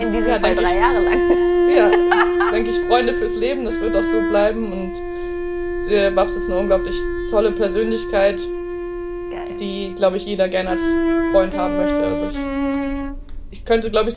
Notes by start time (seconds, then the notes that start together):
0.00 E4
0.39 F4
3.68 E4
4.49 F4
10.67 E4
11.51 D4
12.33 C#4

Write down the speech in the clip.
In diesem ja, Fall drei ich, Jahre lang. Ja, denke ich, Freunde fürs Leben, das wird auch so bleiben. Und Babs ist eine unglaublich tolle Persönlichkeit, Geil. die, glaube ich, jeder gerne als Freund haben möchte. Also ich ich könnte, glaube ich,